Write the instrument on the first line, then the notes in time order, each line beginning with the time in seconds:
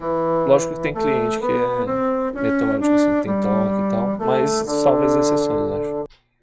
bassoon
0.00 E3
0.94 A3
1.40 B3
1.86 C4
2.34 C#4
2.79 D4
3.26 G3
4.18 A3
4.65 D3